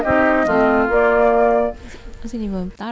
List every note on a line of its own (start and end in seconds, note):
0.00 0.46 C4
0.00 0.47 D#4
0.00 0.46 G4
0.00 0.85 D#5
0.46 0.88 A3
0.46 0.89 C4
0.46 1.72 F4
0.88 1.72 A#3
0.88 1.74 A#3
0.88 1.76 D5